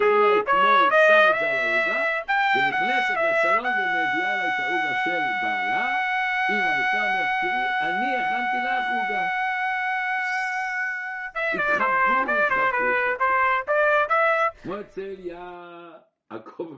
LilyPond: \new Staff \with { instrumentName = "trumpet" } { \time 4/4 \tempo 4 = 132 gis'4 cis''4 dis''4 e''4~ | e''4 g''4 fis''4 e''4 | fis''1~ | fis''1~ |
fis''1~ | fis''1~ | fis''4 e''8 d''8 c''4 d''8 c''8 | b'4 c''4 d''4 e''4 | }